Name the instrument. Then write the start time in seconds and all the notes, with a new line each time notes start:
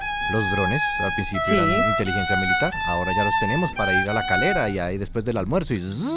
violin
0.00 G#5
1.33 E5
2.05 F#5
2.71 A5
3.76 G5
4.07 F#5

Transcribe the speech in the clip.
Los drones al principio Sí. eran inteligencia militar, ahora ya los tenemos para ir a la calera y ahí después del almuerzo, y